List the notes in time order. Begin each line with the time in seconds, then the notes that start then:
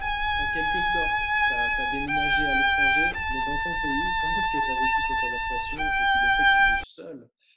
0.00 G#5
2.07 G5
3.13 A5
5.78 G5